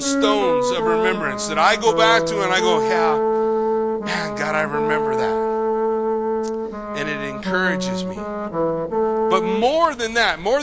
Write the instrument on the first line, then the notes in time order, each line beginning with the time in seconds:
bassoon
0.00 C#4
0.38 B3
0.76 A3
1.11 G#3
1.84 E3
2.55 A3
3.99 G#3
4.71 A3
6.71 G#3
7.43 F#3
8.14 G#3
8.50 E3
8.89 A3